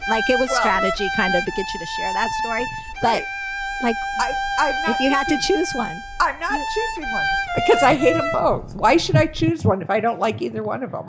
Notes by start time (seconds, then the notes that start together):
0.00 G5
0.47 E5
0.98 G5
1.46 A5
2.95 G5
6.49 A5
7.01 G5
7.47 F5
7.98 E5